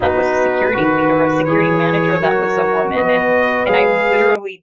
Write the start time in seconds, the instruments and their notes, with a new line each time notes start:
0.00 tuba B3, trombone D#4, horn F#4, trumpet B4
0.73 tuba D#3, trombone F#4, horn B4
1.44 tuba E3, trombone G#4, trumpet C#5
2.19 tuba F#3, trombone F#4, horn A#4
2.93 tuba B3, horn B4, trumpet D#5
3.65 tuba G#3, trombone G#4, trumpet F5